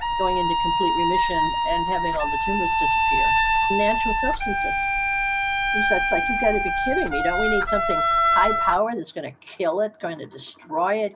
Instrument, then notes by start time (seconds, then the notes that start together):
oboe
0.00 A#5
2.18 A5
4.39 G5
7.10 F5
7.66 E5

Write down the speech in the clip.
going into complete remission and having all the tumors disappear. Natural substances. It's like, you've got to be kidding me. Don't we need something high power that's going to kill it, going to destroy it,